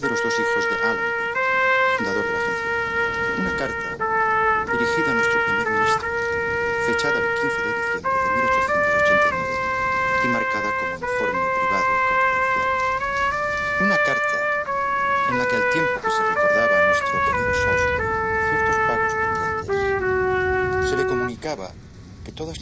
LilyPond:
\new Staff \with { instrumentName = "trumpet" } { \time 4/4 \tempo 4 = 90 ais'2 c''4 ais'4~ | ais'2 a'4 ais'4~ | ais'8 a'8 ais'2. | c''4 d''4 c''2~ |
c''8 b'8 c''2~ c''8 cis''8 | d''2 cis''4 b'4 | a'8 d''4 cis''8 b'4 a'4~ | a'4. g'8 fis'2 | }